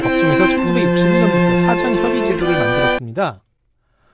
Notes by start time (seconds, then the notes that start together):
0.00 C4 E4 C5 G5
0.57 F3 F4 A5
1.78 A3
2.40 B3 D5 G5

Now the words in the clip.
걱정해서 1961년부터 사전 협의 제도를 만들었습니다.